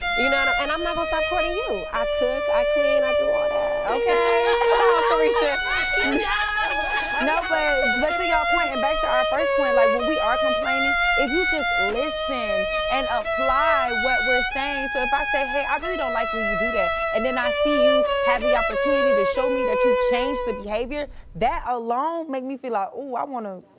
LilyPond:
\new Staff \with { instrumentName = "violin" } { \time 4/4 \tempo 4 = 93 f''4 dis''2 d''4~ | d''2 ais'2~ | ais'8 fis''4 gis''2 fis''8~ | fis''8 f''4 dis''4 cis''4 dis''8~ |
dis''8 f''4 fis''8 f''8 dis''4.~ | dis''8 e''4 fis''4 gis''4.~ | gis''8 e''2~ e''8 d''4 | cis''8 d''16 e''16 cis''4 b'2 | }